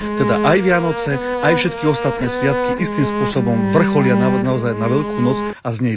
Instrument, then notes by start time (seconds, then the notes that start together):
cello
0.00 G#3
0.55 A#3
1.10 B3
1.65 A#3
2.25 B3
2.77 G#3
3.33 G3
4.46 G#3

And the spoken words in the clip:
teda aj Vianoce, aj všetky ostatné sviatky istým spôsobom vrcholia na, naozaj na Veľkú noc a z nej